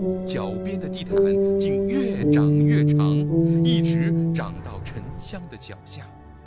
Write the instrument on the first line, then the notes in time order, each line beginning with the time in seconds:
tuba
0.00 F#3
1.10 G3
2.22 D3
3.29 E3